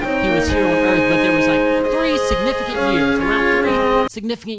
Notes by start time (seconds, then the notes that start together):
0.00 C4 D#4 C#5 G5
0.26 A#3
0.47 G#3 C5 G#5
1.83 G#4 D#5
2.73 C#4 C#5 F5
3.19 F4 G#4 C#5
3.63 G#3 C4 D#5